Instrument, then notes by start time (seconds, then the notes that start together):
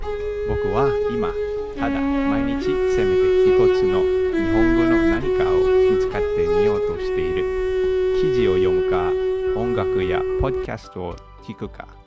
viola
0.02 G#4
1.76 C#4
2.62 F#4
4.32 E4
5.22 F#4
6.11 G#4
6.96 F#4